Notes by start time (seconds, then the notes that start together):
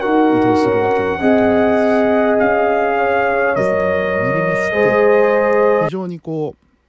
0.00 D#4 F#4 A#4 F#5
0.61 C#4
1.19 C4 G#4 D#5
2.39 C#4 F5
2.97 C#5
3.55 F#3 A#4 D#5
4.72 G#3 G#4 C5